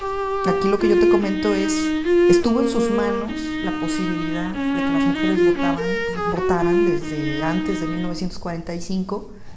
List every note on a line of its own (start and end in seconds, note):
0.00 0.79 G4
0.79 1.21 F4
1.22 2.04 D#4
2.04 2.43 F4
2.43 3.26 A#3
3.28 4.52 D#4
4.54 5.14 C#4
5.14 5.35 D#4
5.35 5.55 F4
5.55 5.76 C#4
5.77 6.16 A#4
6.16 6.36 G#4
6.37 6.57 F#4
6.60 7.01 F4
7.01 8.25 D#4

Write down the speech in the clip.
Aquí lo que yo te comento es Estuvo en sus manos la posibilidad de que las mujeres votaban, votaran desde antes de 1945,